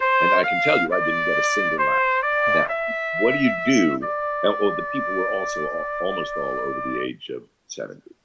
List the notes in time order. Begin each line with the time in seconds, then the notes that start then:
0.00 C5
0.43 F5
0.91 D5
1.78 C5
2.22 D5
2.68 E5
4.01 D5